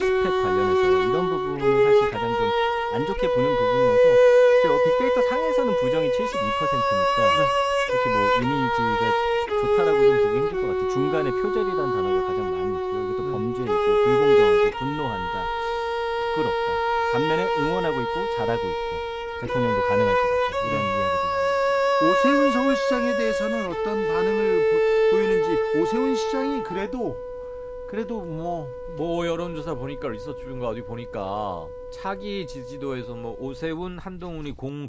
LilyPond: \new Staff \with { instrumentName = "violin" } { \time 4/4 \tempo 4 = 57 fis'4. gis'8 ais'4 b'4~ | b'2 cis''4. b'8 | ais'4 gis'4 fis'2~ | fis'4 gis'4 ais'2~ |
ais'2~ ais'8 b'4 cis''8~ | cis''2~ cis''8 a'4.~ | a'4. b'2~ b'8~ | b'1 | }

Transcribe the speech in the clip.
스펙 관련해서 이런 부분을 사실 가장 좀안 좋게 보는 부분이어서 글쎄요. 빅데이터 상에서는 부정이 72%니까 네. 그렇게 뭐 이미지가 좋다라고 좀 보기 힘들 것 같아요. 중간에 표절이라는 단어가 가장 많이 있고요. 이게 또 네. 범죄이고 불공정하고 분노한다, 부끄럽다. 반면에 응원하고 있고 잘하고 있고 대통령도 가능할 것 같다. 이런 네. 이야기들 나오고 있습니다. 오세훈 서울시장에 대해서는 어떤 반응을 보, 보이는지 오세훈 시장이 그래도 그래도 뭐. 뭐 여론조사 보니까 리서치뷰인가 어디 보니까 차기 지지도에서 뭐 오세훈, 한동훈이 공